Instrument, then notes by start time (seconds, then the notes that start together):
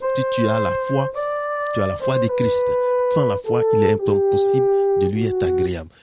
horn
0.00 C5
1.14 D5
2.00 C5
2.28 B4
3.44 A4
3.98 G4
5.14 F#4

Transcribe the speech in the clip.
si tu as la foi, tu la foi de Christ. Sans la foi, il est impossible de lui être agréable.